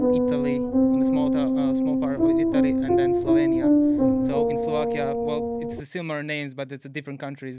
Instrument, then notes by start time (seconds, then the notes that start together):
tuba
0.00 B3
0.72 C4
2.18 E4
2.51 C4
2.88 F4
3.26 E4
3.61 D4
3.98 C4
4.32 A#3